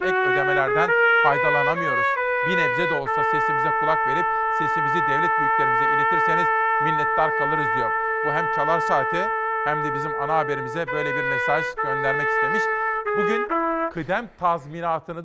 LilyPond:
\new Staff \with { instrumentName = "trumpet" } { \time 4/4 \tempo 4 = 138 fis'4. gis'8 ais'4 b'4 | cis''4 b'2 a'4~ | a'1~ | a'1~ |
a'1~ | a'1~ | a'4 b'2 a'4~ | a'2 gis'4 e'4 | }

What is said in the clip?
ek ödemelerden faydalanamıyoruz. Bir nebze de olsa sesimize kulak verip sesimizi devlet büyüklerimize iletirseniz minnettar kalırız diyor. Bu hem çalar saati hem de bizim ana haberimize böyle bir mesaj göndermek istemiş. Bugün kıdem tazminatını